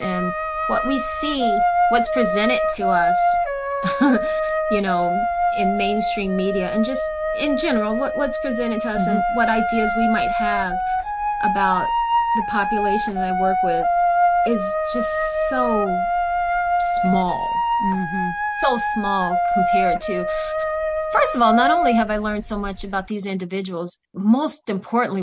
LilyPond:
\new Staff \with { instrumentName = "flute" } { \time 4/4 \tempo 4 = 87 dis''2 f''4 dis''4 | f''4 cis''4 dis''4 f''4~ | f''4 dis''2.~ | dis''4 f''2~ f''8 fis''8 |
gis''4 ais''4 gis''4 fis''4 | f''4 dis''2 f''4~ | f''4 ais''4 gis''2 | f''4 dis''2 f''4 | }